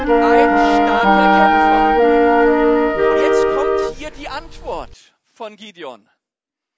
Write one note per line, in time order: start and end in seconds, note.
0.00 0.49 A#3
0.00 0.97 D4
0.07 3.94 A#4
0.07 1.02 F5
0.49 0.98 G#3
1.02 1.49 G3
1.02 1.99 D#4
1.02 1.98 G5
1.49 1.94 G#3
1.94 2.91 A#3
1.94 2.95 D4
1.94 2.45 F5
2.45 3.90 D#5
2.95 3.92 D#3
2.95 3.92 G4